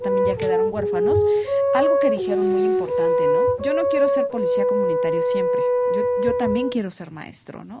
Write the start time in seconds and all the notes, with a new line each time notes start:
0.00 B4
0.37 A4
0.76 G#4
1.44 C#5
2.16 F#4
2.86 B4
3.58 C#5
4.30 B4